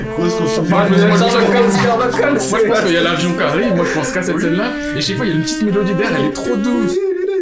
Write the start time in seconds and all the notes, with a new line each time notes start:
0.03 A3
0.62 F3
1.27 G3
1.91 C3
2.53 C4
4.40 D4
5.05 D#4
5.69 C4
6.32 C#4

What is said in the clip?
Grosse confusion. Moi, je moi, Moi, pense qu'il y a l'avion qui arrive, moi, je pense qu'à cette scène-là. Et je sais pas, il y a une petite mélodie derrière, elle est trop douce.